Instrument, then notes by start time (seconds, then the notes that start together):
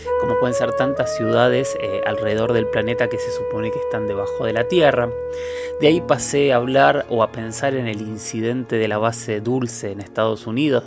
horn
0.04 B4
0.48 C#5
0.95 D#5
1.44 C#5
2.40 B4
6.32 A4